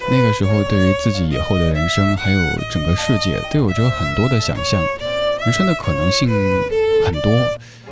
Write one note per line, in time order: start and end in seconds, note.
0.00 0.42 B4
0.42 1.29 C#5
1.31 1.74 D#5
1.74 2.16 E5
2.16 2.57 F#5
2.57 3.65 D#5
3.68 4.54 E5
4.55 4.99 C#5
4.99 5.38 D5
5.38 5.82 E5
5.83 6.26 C#5
6.27 6.69 B4
6.69 7.13 A4
7.13 7.56 D5